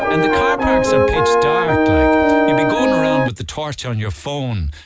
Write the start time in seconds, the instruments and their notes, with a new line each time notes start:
0.00 trombone G4, horn A#4, trumpet G5
0.06 tuba D#4
0.30 tuba C#4, trombone F4
0.57 tuba C4, trombone D#4, horn C5, trumpet G#5
0.83 tuba G#3, trombone C4
1.12 tuba A#3, trombone F4, horn A#4
1.66 trombone D#4, tuba D#4, trumpet G5
2.21 tuba D4
2.75 tuba C4, horn C5, trumpet G#5